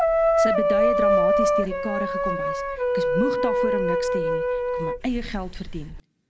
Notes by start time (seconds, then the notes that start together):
0.00 E5
0.54 D5
1.68 C#5
2.77 B4